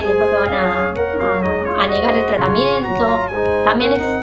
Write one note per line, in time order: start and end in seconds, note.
0.00 0.47 G#3
0.00 0.97 G#4
0.00 0.48 C5
0.00 0.47 G#5
0.47 0.95 C#4
0.47 1.89 C#5
0.47 0.93 F5
0.95 1.18 A#3
0.95 1.42 A#4
0.95 1.18 F#5
1.19 1.43 F#3
1.19 1.42 F5
1.42 2.38 G#3
1.42 1.66 D#4
1.42 1.64 D#5
1.64 1.88 F4
1.64 1.88 C#5
1.88 2.35 F#4
1.88 2.35 C5
1.88 2.34 D#5
2.35 2.85 C#3
2.35 2.81 F4
2.35 2.82 G#4
2.35 2.83 C#5
2.81 3.31 F#3
2.81 3.05 F#4
2.81 3.31 C#5
2.81 3.27 A#5
3.07 3.30 F4
3.27 3.77 G#3
3.27 3.76 C5
3.27 3.74 G#5
3.34 3.80 D#4
3.76 4.00 A#3
3.76 3.99 C#4
3.76 4.22 A#4
3.76 4.22 F#5
3.99 4.22 C4
3.99 4.22 D#4